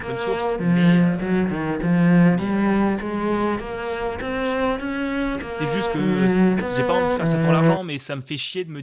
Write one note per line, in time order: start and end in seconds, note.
0.01 0.59 A#3
0.59 1.19 F3
1.20 1.50 F#3
1.50 1.80 D#3
1.82 2.38 F3
2.38 2.98 G3
3.00 3.59 G#3
3.59 4.19 A#3
4.21 4.79 C4
4.79 5.39 C#4
5.41 5.98 A#3
5.98 6.58 F#3
6.61 7.19 B3
7.19 7.77 E3